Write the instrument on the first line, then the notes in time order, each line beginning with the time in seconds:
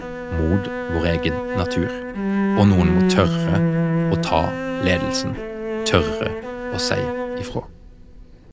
cello
0.00 B3
2.14 G3
2.68 F#3
3.20 E3
4.26 C4
5.36 A3
6.42 B3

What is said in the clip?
mot vår egen natur, og noen må tørre å ta ledelsen, tørre å si ifra.